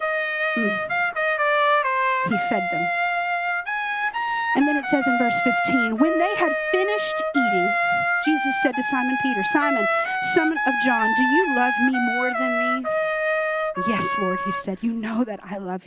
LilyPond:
\new Staff \with { instrumentName = "trumpet" } { \time 4/4 \tempo 4 = 131 dis''2 f''8 dis''8 d''4 | c''4 f''2. | gis''4 ais''4 gis''8 fis''8 f''4~ | f''4 dis''2. |
f''2 g''4 gis''4~ | gis''4 e''4 fis''4 gis''4 | a''4 gis''4 fis''4 e''4 | dis''2 cis''2 | }